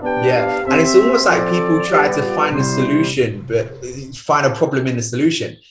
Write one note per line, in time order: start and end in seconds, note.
0.00 0.64 B3
0.00 0.62 D4
0.00 1.27 G4
0.00 0.35 G5
0.36 0.66 F5
0.66 1.27 C4
0.66 1.90 C4
0.66 1.28 E5
1.27 1.88 F3
1.27 1.89 A4
1.27 2.52 D5
1.88 2.51 G3
1.88 2.53 B3
1.88 2.21 G4
2.21 2.52 F4
2.51 3.14 C3
2.51 3.16 G3
2.51 3.17 E4
2.51 3.15 C5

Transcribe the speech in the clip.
Yeah, and it's almost like people try to find a solution, but find a problem in the solution.